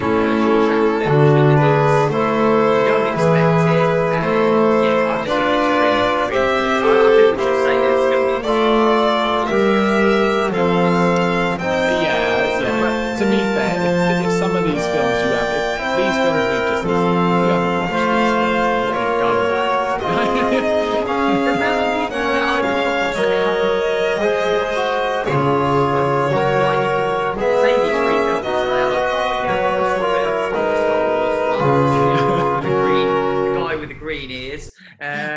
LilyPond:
<<
  \new Staff \with { instrumentName = "violin" } { \time 4/4 \tempo 4 = 57 a'4. b'8 c''4 b'4 | c''4 d''4 e''8 a'8 c''4 | d''4 e''4 f''4 g''4 | a''2 g''2 |
f''2 cis''4 dis''4 | f''4 fis''8 f''8 dis''2 | cis''2 e''4 dis''4 | cis''4 b'2 ais'4 | }
  \new Staff \with { instrumentName = "clarinet" } { \time 4/4 e'4 fis'8 gis'8 a'4 gis'4 | a'4 b'4 c''4 g'4 | a'4 ais'4 a'4 c''4~ | c''8 ais'8 c''8 a'8 d''4 c''8 ais'8 |
a'4 c''4 ais'4 gis'4~ | gis'4 cis''2 c''4 | gis'4 ais'4 gis'4 fis'8 b'8~ | b'8 ais'4. gis'4 fis'4 | }
  \new Staff \with { instrumentName = "trombone" } { \time 4/4 cis'4 d'4 e'2~ | e'4 f'4 g'4 e'4 | f'4 g'4 c'4 dis'4 | f'2. e'4 |
c'4 f'4. fis'8 f'8 dis'8 | cis'8 dis'8 cis'4 ais'4 gis'8 fis'8 | f'4 fis'4 b8 cis'8 dis'16 e'16 fis'8~ | fis'8 f'16 e'16 dis'4 f'4 cis'4 | }
  \new Staff \with { instrumentName = "double bass" } { \time 4/4 a4 d4 a4 e4 | a4 d'4 c'4 ais4 | a4 g4 f4 c'8 ais8 | a8 g8 f4 ais4 c'4 |
f4 a4 ais4 c'4 | cis'8 c'8 ais8 gis8 fis4 gis4 | cis4 fis4 gis8 ais8 b4 | fis4 gis4 cis4 fis4 | }
>>